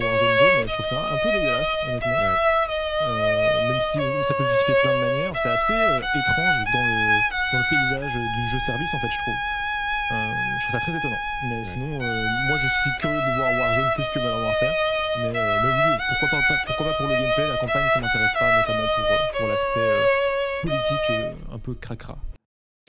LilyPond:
\new Staff \with { instrumentName = "violin" } { \time 4/4 \tempo 4 = 90 cis''4 dis''2 e''4 | dis''2 cis''2 | e''4 fis''4 gis''4 fis''4 | gis''1~ |
gis''2 fis''4. e''8~ | e''4 dis''2 e''4 | fis''4 dis''4. e''8 fis''8 e''8 | dis''4 cis''2 dis''4 | }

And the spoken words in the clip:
Warzone 2, mais je trouve ça un, un peu dégueulasse, honnêtement. Ouais. Euh, même si ça peut se justifier de plein de manières, c'est assez euh, étrange dans le, dans le paysage du jeu service, en fait, je trouve. Euh, je trouve ça très étonnant. Mais sinon, euh, moi, je suis curieux de voir Warzone plus que Modern Warfare. Mais, euh, mais oui, pourquoi pas, pourquoi pas pour le gameplay? La campagne, ça m'intéresse pas, notamment pour, pour l'aspect politique un peu cracra.